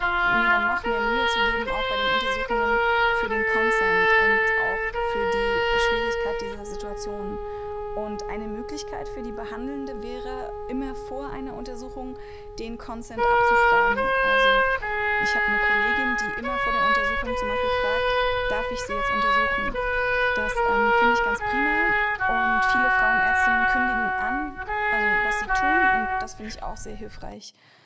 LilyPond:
\new Staff \with { instrumentName = "oboe" } { \time 4/4 \tempo 4 = 73 f'4 ais'4 c''4 ais'4 | a'2 ais'2 | gis'1~ | gis'1 |
ais'4 c''4 gis'2 | cis''4 b'2 cis''4 | b'4 ais'4 gis'4 fis'4~ | fis'2 gis'4 fis'4 | }